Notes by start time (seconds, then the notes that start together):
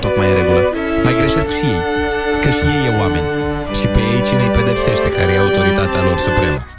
0.00 B3 F#4 B4 D5
0.71 C#4 E4 A4 E5
1.46 D4 F#5
2.96 D3
3.66 G3 B4 D5
4.39 G4
4.74 A3 C5
5.11 B3 D5 G5
5.52 G3
5.82 C4 C5 A5
6.20 D4 F#4